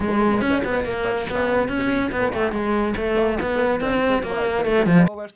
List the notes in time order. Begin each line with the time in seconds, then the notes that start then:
0.00 G#3
0.41 C#4
0.64 B3
0.84 A#3
1.29 B3
1.68 C#4
2.11 B3
2.33 A3
2.52 G#3
2.96 A3
3.40 B3
3.80 C4
4.23 A#3
4.65 A3
4.86 F3